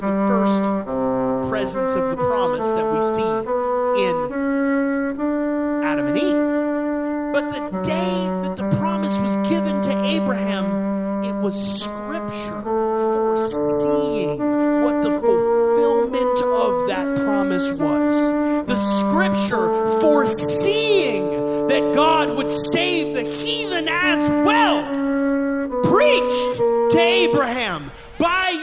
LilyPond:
\new Staff \with { instrumentName = "bassoon" } { \time 4/4 \tempo 4 = 70 g4 c4 c'8 b8 a4 | b4 cis'4 d'2~ | d'4 fis4 g2~ | g4.~ g16 gis4 a4 d16~ |
d8. d'4 ais4 b4 cis'16~ | cis'8. d'4 g4 a4 d16~ | d1 | d'4 cis'4 b4 ais4 | }